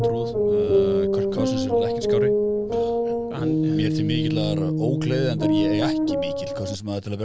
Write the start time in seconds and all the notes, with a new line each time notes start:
0.00 A#3
0.32 G#3
0.68 G3
1.36 C4
1.69 A#3
2.01 G#3
2.69 A#3
3.36 D#3
5.40 D#4
6.08 C#4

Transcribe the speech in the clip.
trúð. Uh, Kirk Cousins er náttúrulega ekkert skári hann, Mér til mikillar ógleði en það er ég ekki mikil Cousins maður til að